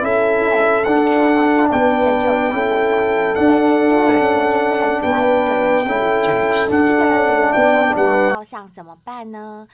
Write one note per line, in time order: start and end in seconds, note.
0.00 0.85 C#4
0.00 0.83 E4
0.00 1.70 A4
0.00 0.84 E5
0.84 1.69 D4
0.84 2.53 D4
0.84 1.67 F#5
1.71 2.52 B3
1.71 2.54 B4
1.71 3.35 G5
2.52 3.35 C#4
2.52 3.35 E4
2.52 5.02 A4
3.35 5.85 D4
3.35 4.19 D4
3.35 5.01 F#5
4.19 5.03 C#4
5.02 5.86 B3
5.02 5.85 B4
5.02 6.69 G5
5.86 6.69 C#4
5.86 6.67 E4
5.86 7.53 A4
6.67 8.34 D4
6.67 7.11 D4
6.67 7.52 F#5
7.11 7.53 C#4
7.52 7.95 B3
7.52 7.95 D5
7.52 7.94 G5
7.95 8.35 G3
7.95 8.35 B4
7.95 8.35 F#5